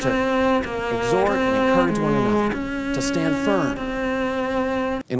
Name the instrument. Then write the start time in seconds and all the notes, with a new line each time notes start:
cello
0.00 C4
0.64 A#3
1.27 C4
1.89 G#3
2.53 C#4
3.77 C4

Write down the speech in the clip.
to exhort and encourage one another to stand firm in